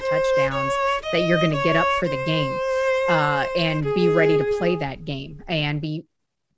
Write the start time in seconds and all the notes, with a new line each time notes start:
0.00 C5
0.51 C#5
1.02 D#5
1.53 C#5
2.04 C5
3.82 G#4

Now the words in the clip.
touchdowns, that you're going to get up for the game. uh, and be ready to play that game and be